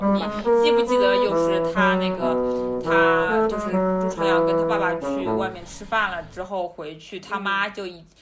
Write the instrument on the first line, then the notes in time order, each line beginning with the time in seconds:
bassoon
0.00 G3
0.20 G#3
0.43 A#3
0.86 B3
1.27 E3
1.75 F#3
2.17 B2
2.84 E3
3.27 A3
3.50 G#3
3.71 F#3
4.16 E3
5.00 C#3
5.24 A2